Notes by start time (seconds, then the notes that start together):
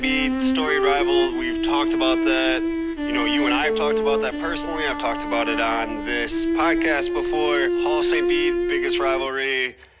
0.00 C4
0.65 G4
0.98 F4
1.31 E4
2.97 D4
3.62 A3
4.31 D4
6.31 E4
6.97 F4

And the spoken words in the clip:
Bede, story rival. We've talked about that. You know, you and I have talked about that personally. I've talked about it on this podcast before. Hall St. Bede, biggest rivalry.